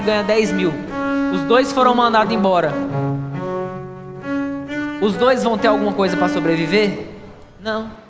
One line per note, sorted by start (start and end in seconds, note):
0.00 0.43 D#4
0.43 0.88 D4
0.89 1.78 C#4
1.78 1.99 A3
1.99 2.21 G#3
2.24 2.68 F#3
2.68 2.90 C#4
2.90 3.34 C#3
3.34 4.22 F#3
4.22 4.66 C#4
4.67 5.12 D4
5.14 5.57 B3
5.57 6.01 C#4
6.06 6.95 D4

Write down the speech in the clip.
ganha dez mil, os dois foram mandados embora. Os dois vão ter alguma coisa para sobreviver? Não,